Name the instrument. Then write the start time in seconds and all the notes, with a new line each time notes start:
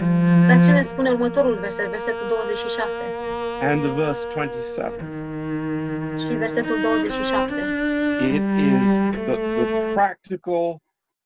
cello
0.00 F3
0.82 A#3
5.00 D#3
6.64 D#4
7.08 C4
7.48 D4
8.30 G3
9.15 A3